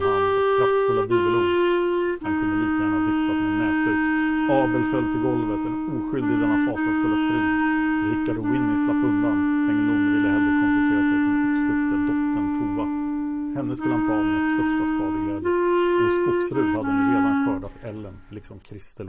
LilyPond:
\new Staff \with { instrumentName = "clarinet" } { \time 4/4 \tempo 4 = 109 g'2 f'2 | dis'1~ | dis'2.~ dis'16 d'8.~ | d'16 dis'2. d'8.~ |
d'1~ | d'1~ | d'4 dis'2. | f'2 dis'8 cis'4. | }